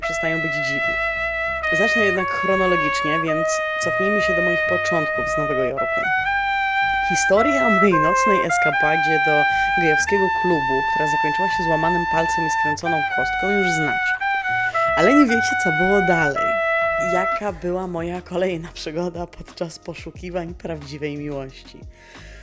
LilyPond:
\new Staff \with { instrumentName = "trumpet" } { \time 4/4 \tempo 4 = 110 e''2. dis''4 | cis''2 dis''2~ | dis''2~ dis''8 e''8 fis''8 g''8~ | g''4. e''4 c''4 f''8 |
g''2~ g''8 a''4.~ | a''2.~ a''8 g''8 | fis''2 g''8 fis''8 e''4 | fis''2 e''2 | }